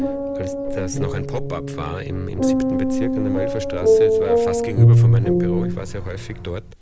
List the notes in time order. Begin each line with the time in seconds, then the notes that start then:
0.00 C#4
0.93 C#3
2.39 C4
3.33 C#4
3.82 A3
4.26 A#3
4.76 A#2
5.24 F3